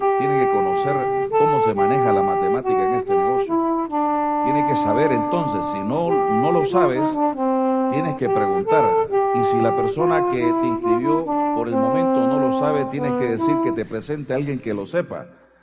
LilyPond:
\new Staff \with { instrumentName = "saxophone" } { \time 4/4 \tempo 4 = 139 g'2. a'4 | g'2 fis'4 g'4 | e'4 d'2.~ | d'2 g'4. f'8 |
dis'8 d'8 c'2 g'4 | a'4 g'2 f'4 | e'4 f'8 e'8 d'4 c'4~ | c'2 b4 e'4 | }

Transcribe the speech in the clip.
tiene que conocer cómo se maneja la matemática en este negocio. Tiene que saber entonces, si no, no lo sabes, tienes que preguntar. Y si la persona que te inscribió por el momento no lo sabe, tienes que decir que te presente a alguien que lo sepa